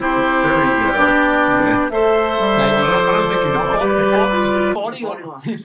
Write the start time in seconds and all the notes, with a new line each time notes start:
0.00 C4 E4 G4 C5
0.92 B3 D4 D5
1.90 A3 A4 C5 E5
2.39 G3
2.84 F3 D5
3.79 G3 G4 B4
4.31 F4